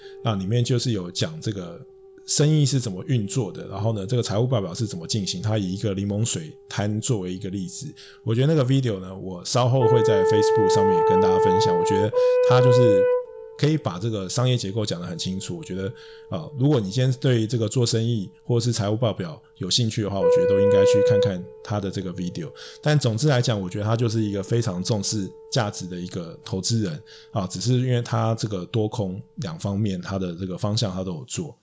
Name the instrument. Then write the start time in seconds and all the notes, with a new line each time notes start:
horn
0.00 G4
9.79 A4
12.12 B4
13.24 A4
20.20 B4
21.35 A4